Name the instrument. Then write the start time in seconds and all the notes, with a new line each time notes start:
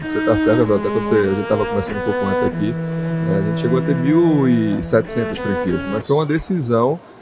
cello
0.01 D#4
0.64 G#3
1.24 A#3
1.93 B3
2.51 E3
5.06 A3
5.36 B3
5.70 C#4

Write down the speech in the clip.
Você está certo. Até quando você, a gente estava conversando um pouco antes aqui, é, a gente chegou a ter 1.700 franquias, mas foi uma decisão